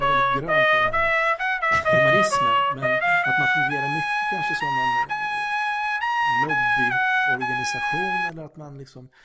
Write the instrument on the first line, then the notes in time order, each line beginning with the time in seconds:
trumpet
0.00 C#5
0.47 D#5
0.92 E5
1.38 F#5
1.61 E5
1.84 D#5
2.30 C#5
2.81 D#5
3.00 F5
3.23 F#5
3.69 G#5
4.59 A#5
5.08 G#5
6.00 A#5
6.48 G#5
6.90 F#5
7.40 G#5